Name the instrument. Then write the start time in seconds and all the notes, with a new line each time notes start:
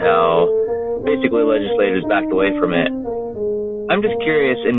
tuba
0.00 A#3
0.33 A3
0.67 A#3
1.03 C4
1.33 D4
1.65 A#3
2.02 D#4
2.37 D4
2.71 C4
3.04 A#3
3.34 G#3
4.05 A#3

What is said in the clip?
how basically legislators backed away from it. I'm just curious in